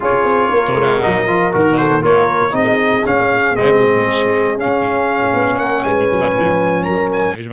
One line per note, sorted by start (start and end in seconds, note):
0.00 0.24 C#4
0.00 1.00 F4
0.00 0.51 G#4
0.00 1.02 C#5
0.24 0.50 C4
0.51 0.74 A#3
0.51 1.79 A#4
0.74 0.99 G#3
1.02 1.27 F#3
1.02 1.27 D#4
1.02 1.52 D#5
1.27 1.52 F3
1.27 1.51 F4
1.51 2.01 D#3
1.51 2.01 F#4
1.51 1.77 A#4
1.77 2.02 A4
1.77 2.02 C5
2.01 2.52 A#3
2.01 2.51 F4
2.01 2.52 A#4
2.01 2.54 C#5
2.51 3.03 C4
2.51 3.01 D#4
2.51 5.57 G#4
2.51 3.05 D#5
3.05 3.56 C#4
3.05 3.56 F5
3.56 4.56 G#3
3.56 4.59 C4
3.56 4.57 D#5
4.56 5.33 C#4
4.56 7.35 C#4
4.56 5.58 F5
5.33 5.58 B3
5.57 5.83 A#3
5.57 5.83 A#4
5.57 5.83 F#5
5.83 6.10 G#3
5.83 6.84 B4
5.83 6.83 G#5
6.11 6.36 F#3
6.38 6.88 F3
6.83 7.35 F#3
6.83 7.35 A#4
6.83 7.08 A#5
7.12 7.35 G#5